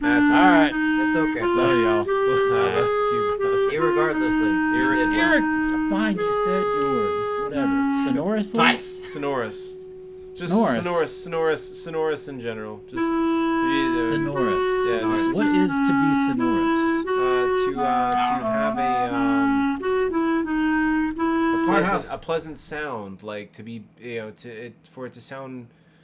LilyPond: \new Staff \with { instrumentName = "clarinet" } { \time 4/4 \tempo 4 = 88 d'4 dis'4 f'4 g'4 | gis'4 g'8 f'8 dis'2~ | dis'4 gis'2 cis'4 | fis'1~ |
fis'2. e'4~ | e'4 fis'4 e'8 d'8 cis'4 | e'4 fis'4 b4 a8 b8 | cis'4 fis'8 e'8 dis'4 e'4 | }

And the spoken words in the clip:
That's All okay. right. that's okay. Love y'all. Well, I Ah. love you, brother. Irregardlessly, you Irre- did well. Eric, fine, you said yours. Whatever. Sonorously? Twice. Sonorous. Just Sonorous. sonorous. Sonorous. Sonorous in general. Just. if you, uh, Sonorous. Yeah, Sonorous. just, What just, is to be sonorous? uh, to uh, to know. have a um a a Smart pleasant house. a pleasant sound like to be you know to it for it to sound